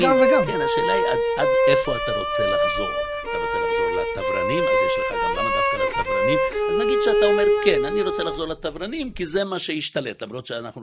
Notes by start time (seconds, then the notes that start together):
0.00 C5
0.45 A#4
1.38 C5
1.85 D5
3.24 A#4
4.19 C5
5.12 A#4
5.34 C#5
5.77 C5
5.92 A#4
6.04 C5
6.52 G#4